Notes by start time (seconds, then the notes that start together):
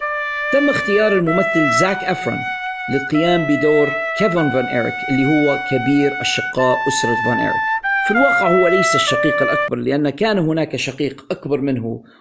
0.00 D5
1.26 E5
1.87 F#5
3.12 E5
4.36 F#5
6.57 A5
7.83 G5
8.14 F5
8.44 E5
9.07 D5